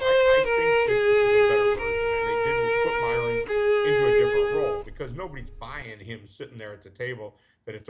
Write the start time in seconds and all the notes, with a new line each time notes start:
0.00 C5
0.44 A#4
0.87 G#4
1.78 A#4
3.47 G#4